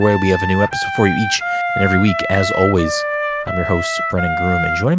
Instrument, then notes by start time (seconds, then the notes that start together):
trumpet
0.00 A5
0.70 G5
1.39 F5
2.06 E5
2.77 D5
3.46 E5
4.16 F5